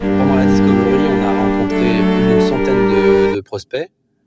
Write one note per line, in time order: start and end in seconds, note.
0.00 0.85 G2
0.00 1.68 A#3
0.00 3.35 D4
0.00 1.68 G4
0.85 1.70 G3
1.68 2.51 F#3
1.68 2.55 A3
1.68 2.51 A4
2.51 3.35 G3
2.51 3.35 A#4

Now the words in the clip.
Pendant la discovery, on a rencontré plus d'une centaine de, de prospects.